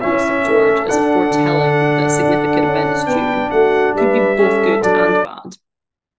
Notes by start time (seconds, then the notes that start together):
0.00 C#4 E4 E5
0.44 A3 A4
0.88 D4 F#5
1.30 D3
2.21 D4
2.65 C#4
3.06 B3 B4 G5
3.50 A3 F#4 F#5
3.94 G3 B4 E5
4.36 C#4 A4
4.82 F#3 D4 D5